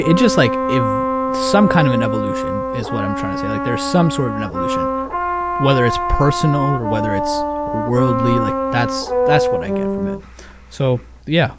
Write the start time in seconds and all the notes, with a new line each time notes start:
0.00 C4
2.87 C#4
4.52 C4
5.11 F4
6.81 D4
7.92 C4
9.07 B3
9.63 G3